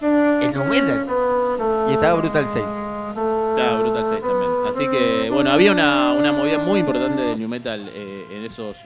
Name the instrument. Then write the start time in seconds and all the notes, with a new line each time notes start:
bassoon
0.00 D4
0.53 C#4
1.06 B3
1.58 A3
2.11 G#3
3.14 A3
4.21 B3
4.74 C4
5.28 D4